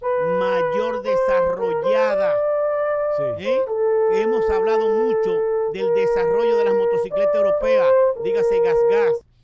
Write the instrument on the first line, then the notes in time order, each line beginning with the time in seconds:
horn
0.01 B4
1.04 C5
1.58 A#4
1.83 C5
2.09 D5
3.44 C5
3.67 A4
5.78 A#4
7.11 D5
7.61 C5
8.16 A#4